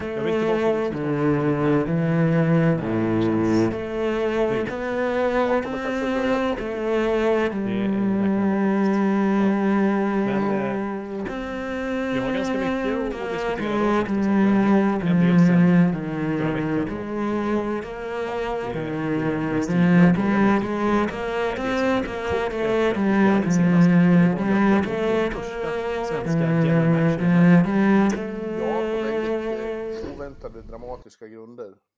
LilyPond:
\new Staff \with { instrumentName = "cello" } { \time 4/4 \tempo 4 = 64 a4 d4 e4 a,4 | a4 b4 c'4 a4 | g1 | c'2 ais8 gis8 g4 |
f4 dis4 gis4 ais4 | dis4 f8 g8 gis8 ais8 c'8 ais8 | a8 g8 f4 g8 a8 ais4 | e4 f8 g8 a2 | }